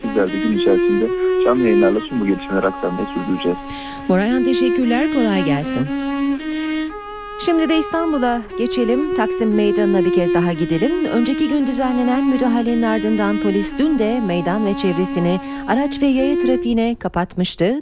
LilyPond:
\new Staff \with { instrumentName = "viola" } { \time 4/4 \tempo 4 = 115 cis'8 dis'8 f'4 fis'4 f'8. dis'16 | cis'1~ | cis'16 f'4 dis'4 cis'8 c'8 cis'8.~ | cis'16 dis'4 gis'2~ gis'8.~ |
gis'16 fis'2 f'4.~ f'16~ | f'16 dis'2 cis'4.~ cis'16~ | cis'16 dis'2 cis'4.~ cis'16~ | cis'2. f'4 | }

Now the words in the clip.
Bizler de gün içerisinde canlı yayınlarla tüm bu gelişmeleri aktarmaya sürdüreceğiz. Borayan teşekkürler kolay gelsin. Şimdi de İstanbul'a geçelim. Taksim Meydanı'na bir kez daha gidelim. Önceki gün düzenlenen müdahalenin ardından polis dün de meydan ve çevresini araç ve yaya trafiğine kapatmıştı.